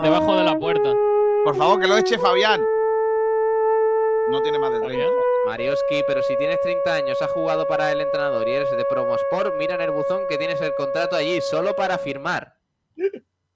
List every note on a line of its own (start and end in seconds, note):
0.00 0.60 D#4
0.60 1.53 G#4
1.53 2.15 F#4
2.17 2.46 B4
2.46 4.92 A4
4.92 5.54 B4
5.56 12.36 C#5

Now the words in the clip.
debajo de la puerta. Por favor, que lo eche Fabián. No tiene más de 30. ¿Fabián? Marioski, pero si tienes 30 años, has jugado para el entrenador y eres de Promosport, mira en el buzón que tienes el contrato allí solo para firmar.